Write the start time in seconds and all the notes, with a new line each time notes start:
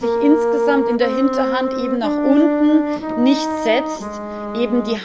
0.00 A#3
0.99 C4
2.01 D4
3.00 D#4
4.00 G#3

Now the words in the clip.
sich insgesamt in der Hinterhand eben nach unten nicht setzt, eben die